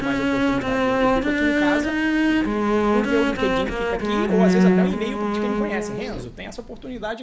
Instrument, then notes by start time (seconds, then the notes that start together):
cello
0.00 C#4
0.61 C4
1.22 D4
1.83 D#4
2.45 G#3
3.04 C#4
3.36 C4
3.69 A#3
4.00 G#3
4.29 F#3
4.90 G#3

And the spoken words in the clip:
mais oportunidade. Eu, eu fico aqui em casa e, e, o meu LinkedIn fica aqui, ou às vezes até um e-mail de quem me conhece. Renzo, tem essa oportunidade